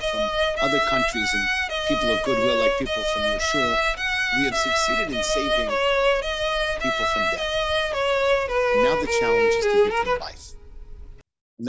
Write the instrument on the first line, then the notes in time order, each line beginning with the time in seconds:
violin
0.00 D#5
0.56 E5
1.12 F#5
1.69 D#5
2.25 C#5
2.86 D#5
3.39 E5
3.96 F#5
4.51 E5
5.12 D#5
5.68 C#5
6.22 D#5
6.80 E5
7.37 D#5
7.93 C#5
8.48 B4
9.05 A#4
9.62 G#4
9.90 A#4
10.05 B4